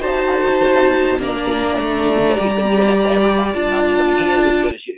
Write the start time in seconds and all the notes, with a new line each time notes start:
0.00 D#4 F#4 C5 A5
1.18 A#3 D4 D5 A#5
1.79 A3
2.37 G3 G4
3.54 D4 F4 A5